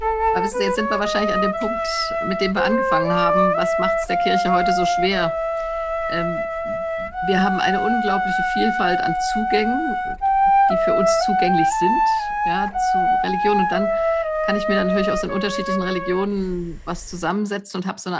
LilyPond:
\new Staff \with { instrumentName = "flute" } { \time 4/4 \tempo 4 = 118 a'4 b'8 cis''8 dis''4 e''4~ | e''4 c''4 d''4 e''4 | f''2 e''2~ | e''2 fis''2~ |
fis''1 | g''4 e''4 fis''8 g''8 a''4 | gis''4 fis''4 gis''4 e''4 | dis''2 cis''2 | }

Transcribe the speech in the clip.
Aber wissen Sie, jetzt sind wir wahrscheinlich an dem Punkt, mit dem wir angefangen haben. Was macht es der Kirche heute so schwer? Ähm, wir haben eine unglaubliche Vielfalt an Zugängen, die für uns zugänglich sind, ja, zu Religion. Und dann kann ich mir dann natürlich aus den unterschiedlichen Religionen was zusammensetzen und habe so eine